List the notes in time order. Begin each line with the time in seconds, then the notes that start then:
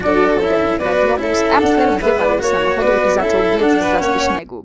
0.00 D4 F#4 A4 D5
0.39 C#4 E4 E5
0.78 B3 F#4 B4 D5
1.17 C#4 E4 A4 E5
1.58 D4 F#5
1.78 C#4
1.99 G#3 B3 B4 E5
2.20 D5
2.38 A#3 F#4 C#5
2.79 B3 B4 D5
3.19 C#4 E4 A4 E5
3.59 D4 F#5
3.81 B4
3.99 A#3 C#4 C#5